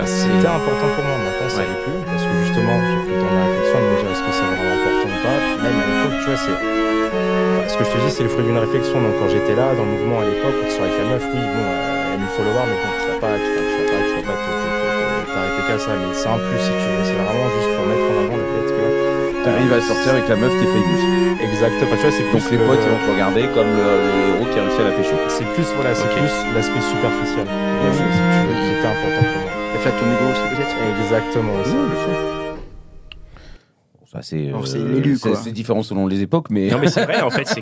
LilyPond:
<<
  \new Staff \with { instrumentName = "violin" } { \time 4/4 \tempo 4 = 59 fis''2 gis''4 cis''4 | fis''4 gis''8 fis''8 e''4 dis''4 | cis''2 dis''4 f''4 | fis''4 gis''4 fis''4 f''8 dis''8~ |
dis''2 cis''4 gis''4 | ais''4 gis''4 fis''4 f''4 | dis''4 f''2 dis''8 f''8 | g''4 f''2 dis''4 | }
  \new Staff \with { instrumentName = "violin" } { \time 4/4 cis''2~ cis''8 b'8 ais'8 b'8 | cis''8 ais'8 dis''4. cis''4 c''8 | gis'1 | ais'4 gis'4 c''4 cis''4~ |
cis''4 c''4 gis'4 cis''4~ | cis''4 b'4 ais'4 gis'4 | g'4 c''4 f'4 ais'4~ | ais'4 c''4 ais'2 | }
  \new Staff \with { instrumentName = "viola" } { \time 4/4 ais'8 gis'8 fis'4 gis'8 fis'4. | cis'8 fis'8 dis'8 cis'16 c'16 cis'8 e'8 a'8 gis'16 fis'16 | f'2 dis'4 cis'4~ | cis'4 dis'4 gis'2 |
ais'4 gis'8 fis'8 f'2 | fis'8 f'8 dis'4 cis'4 d'4 | dis'2 d'4 dis'4~ | dis'2 d'4 g'4 | }
  \new Staff \with { instrumentName = "cello" } { \time 4/4 fis8 gis8 ais4 f4 fis8 gis8 | ais8 dis'8 c'8 gis8 cis'8 a8 fis8 gis8 | cis2 c'4 cis'4 | ais4 c'4 gis4 cis'4 |
fis4 gis4 cis4 cis'4 | fis4 gis4 ais4 b4 | c'8 ais8 gis2 g8 f8 | dis4 gis4 ais4 dis4 | }
>>